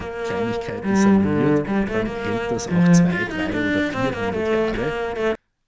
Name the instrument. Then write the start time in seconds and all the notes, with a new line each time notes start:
cello
0.00 A#3
0.83 G3
1.24 D3
1.67 G3
1.88 A3
2.06 A#3
2.70 F3
3.11 F4
3.30 D#4
3.52 D4
3.93 C4
4.13 A#3
4.32 A3
4.76 A#3
5.16 A3